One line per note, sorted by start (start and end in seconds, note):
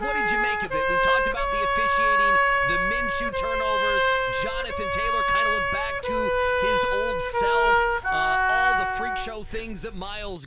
0.00 0.67 G#4
0.70 1.35 C5
1.35 3.32 C#5
3.32 4.65 C5
4.68 6.02 C#5
6.03 7.33 B4
7.33 8.00 A#4
8.03 9.36 F#4